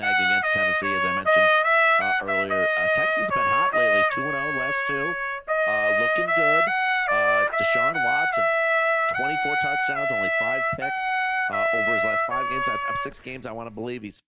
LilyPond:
\new Staff \with { instrumentName = "trumpet" } { \time 4/4 \tempo 4 = 146 fis''4 dis''4 cis''4 dis''4 | e''4 fis''8 e''8 dis''2 | cis''4 dis''4 cis''2~ | cis''4~ cis''16 dis''2 e''8.~ |
e''16 fis''4 d''4 e''4 fis''8.~ | fis''16 e''2 fis''4.~ fis''16~ | fis''16 e''2 fis''4.~ fis''16 | e''2 cis''2 | }